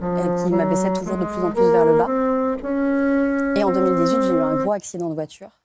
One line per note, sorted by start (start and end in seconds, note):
0.00 0.50 F3
0.50 1.02 F#3
1.05 1.54 G#3
1.54 2.05 A#3
2.05 2.56 C4
2.62 3.64 C#4
3.64 4.68 C4